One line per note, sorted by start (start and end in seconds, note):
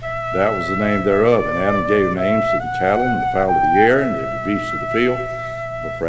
0.01 1.29 E5
1.29 2.16 D5
2.16 2.59 E5
2.59 3.46 F#5
3.47 3.88 G5
3.88 6.04 E5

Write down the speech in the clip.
that was the name thereof. And Adam gave names to the cattle and the fowl of the air and every beast of the field. But for